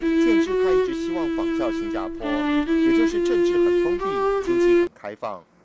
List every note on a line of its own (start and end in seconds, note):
0.02 0.46 E4
0.46 0.87 F#4
0.87 2.20 E4
2.23 2.66 D4
2.66 3.11 E4
3.11 3.99 F4
3.99 4.43 G4
4.46 4.87 F4